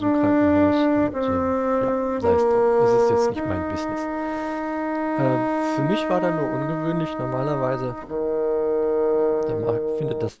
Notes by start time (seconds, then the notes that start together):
0.00 D4
1.13 C4
2.21 A#3
3.34 D#4
8.08 D#3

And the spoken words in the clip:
dem Krankenhaus und äh, ja, sei es drum. Es ist jetzt nicht mein Business. Äh, für mich war da nur ungewöhnlich. Normalerweise da findet das